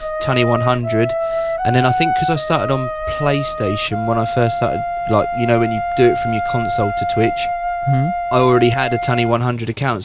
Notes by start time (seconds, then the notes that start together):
0.00 D#5
0.82 E5
1.57 F#5
2.33 D#5
3.90 F5